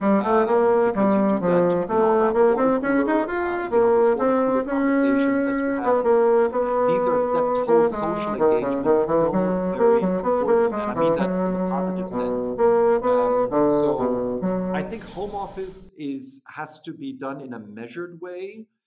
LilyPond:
\new Staff \with { instrumentName = "bassoon" } { \time 4/4 \tempo 4 = 129 g8 a8 ais4 g4 f4 | a4 ais8 c'8 cis'8 dis'8 f'4 | ais4 c'4 cis'2~ | cis'8 b8 ais4 b2~ |
b8 ais8 gis4 dis8 cis8 dis8 e8 | fis4 ais8 fis8 b8 ais8 gis8 e8 | fis2 b,4 ais4 | b4 d4 b,4 fis4 | }